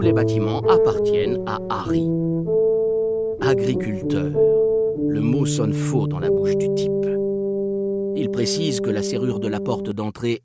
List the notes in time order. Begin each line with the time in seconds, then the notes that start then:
0.00 A2
0.62 A3
0.92 G#3
1.23 F#3
1.85 E3
2.45 A3
3.41 G3
3.74 F#3
4.01 D3
4.34 A3
4.95 D3
6.21 G3